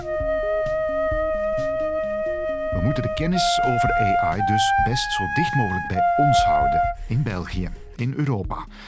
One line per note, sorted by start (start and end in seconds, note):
0.00 3.31 D#5
3.31 4.34 F5
4.37 4.89 G5
4.89 5.92 G#5
5.94 6.96 F5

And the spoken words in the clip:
We moeten de kennis over AI dus best zo dicht mogelijk bij ons houden. In België, in Europa.